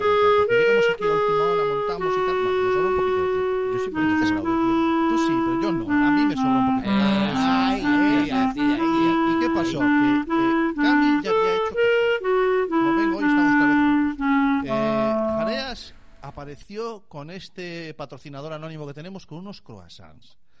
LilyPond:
\new Staff \with { instrumentName = "clarinet" } { \time 4/4 \tempo 4 = 123 gis'4 ais'4 gis'2 | fis'1 | dis'4 e'2. | d'4 c'4 g4 c'4 |
d'4 c'8 d'8 e'2 | d'4 e'4 d'4 a'4 | ais'4 fis'4 e'4 d'4~ | d'4 cis'4 a2 | }